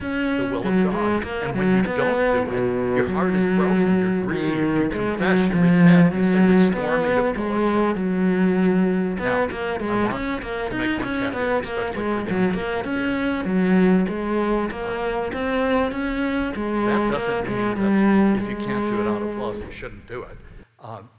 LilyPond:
\new Staff \with { instrumentName = "cello" } { \time 4/4 \tempo 4 = 98 cis'4 fis8 gis8 ais8 fis8 b4 | b,4 fis2 dis4 | gis8 fis8 f4 fis4 b4 | gis4 fis2 b8 ais8 |
gis8 cis'8 ais8 dis'8 cis'8 b8 ais8 gis8 | fis8 ais8 cis'4 fis4 gis4 | ais4 c'4 cis'4 gis4 | ais8 gis8 g4 gis2 | }